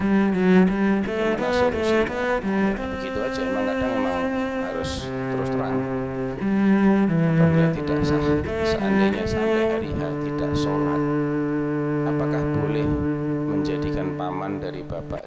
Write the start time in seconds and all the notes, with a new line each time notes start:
0.00 G3
0.33 F#3
0.68 G3
1.06 A3
1.38 B3
1.72 A3
2.07 B3
2.42 G3
2.77 C4
4.98 C3
6.40 G3
7.08 E3
7.75 D3
8.46 A3
8.78 G3
9.14 A3
9.83 D3